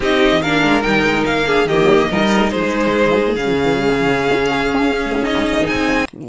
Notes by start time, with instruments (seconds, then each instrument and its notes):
0.00 cello C4, viola D#4, violin G4 D#5
0.42 cello A#3, viola D4, violin A#4 F5
0.63 cello G#3
0.81 cello G3, viola D#4, violin G5
1.03 cello G#3
1.25 cello A#3, violin F5
1.46 viola D4, violin G#4
1.64 cello D#3, viola A#3, violin G4 D#5
2.10 cello G3, viola D#4, violin A#4
2.50 cello G#3, violin G#4 C5
3.35 cello C#3, viola C#4, violin F5
4.80 cello C#4
5.24 viola D#4, violin D#5
5.66 cello C4, violin G#5